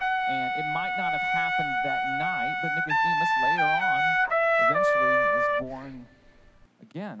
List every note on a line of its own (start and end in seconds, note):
0.00 2.88 F#5
2.88 3.57 A5
3.57 3.80 G5
3.80 4.26 F#5
4.30 4.73 E5
4.73 5.66 D5